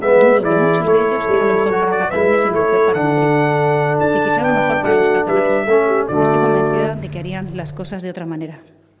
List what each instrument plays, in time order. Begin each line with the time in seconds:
0.00 tuba G#3, trombone B3, horn B4, trumpet E5
0.40 tuba E3, trombone E4, horn G#4, trumpet D5
0.81 tuba A3, horn A4
0.87 trumpet C#5
1.28 tuba G3
1.68 tuba F#3, trombone F#4
1.91 trumpet D5
2.08 tuba G#3, trombone E4, horn B4, trumpet E5
2.53 tuba A3, horn A4, trumpet C#5
2.93 tuba D3, trombone D4, trumpet F#5
3.99 tuba D4, trumpet A5
4.39 tuba B3, horn B4, trumpet G5
4.83 tuba A3, horn F#4, trumpet F#5
5.26 tuba G3, horn B4, trumpet E5
5.65 tuba A3, trombone C#4, horn A4
5.87 horn G4
6.07 tuba D3, trombone A3, horn F#4, trumpet D5